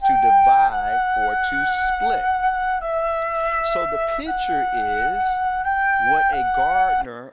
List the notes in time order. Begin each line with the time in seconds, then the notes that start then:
0.00 G5
0.70 F#5
2.80 E5
4.25 F#5
5.64 G5
6.32 F#5